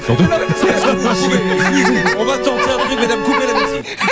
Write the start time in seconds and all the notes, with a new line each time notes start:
0.00 A3 F#4 C#5 G#5
0.97 F#3 A5
1.92 B3 D5
2.18 B5
2.41 A5
2.86 A4 C#5
2.92 C#4